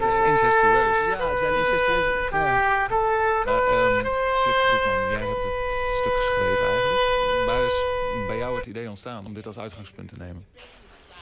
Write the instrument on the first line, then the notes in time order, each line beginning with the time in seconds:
oboe
0.00 A4
1.19 B4
2.31 G4
2.90 A4
3.46 B4
4.03 C5
5.20 B4